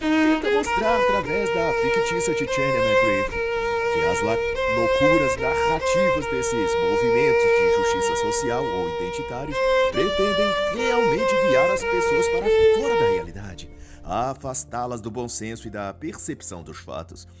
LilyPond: \new Staff \with { instrumentName = "violin" } { \time 4/4 \tempo 4 = 145 dis'4 gis'8 ais'8 b'4 ais'4~ | ais'2 c''2 | ais'2. c''4~ | c''4 ais'4 c''4 ais'4~ |
ais'1~ | ais'2. c''4 | d''2 ais'4 c''4~ | c''8 ais'4. a'4 ais'4 | }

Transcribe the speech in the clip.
tenta mostrar através da fictícia Titania McGriff que as loucuras narrativas desses movimentos de justiça social ou identitários pretendem realmente guiar as pessoas para fora da realidade, afastá-las do bom senso e da percepção dos fatos,